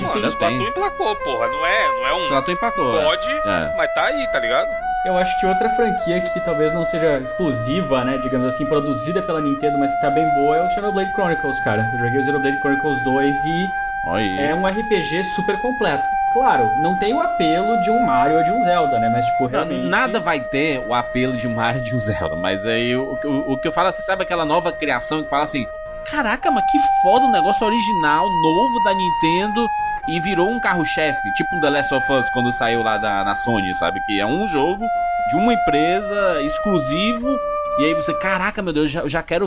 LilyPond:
\new Staff \with { instrumentName = "flute" } { \time 4/4 \tempo 4 = 50 cis''4 c''4 cis''8 dis''8 e''4 | fis''4 e''4 dis''2 | f''4 g''2.~ | g''16 gis''4 g''4 f''4.~ f''16~ |
f''16 dis''2.~ dis''8.~ | dis''2 g''4 ais''4~ | ais''8 gis''8 g''2.~ | g''4 f''4 dis''4 d''4 | }